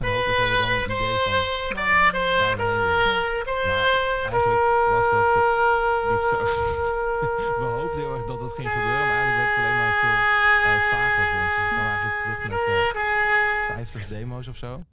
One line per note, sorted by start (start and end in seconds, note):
0.02 0.88 B4
0.88 1.75 C5
1.76 2.13 D5
2.13 2.56 C5
2.58 3.45 A#4
3.46 4.31 C5
4.31 8.63 A#4
8.63 12.50 G#4
12.50 12.94 A#4
12.94 13.80 G#4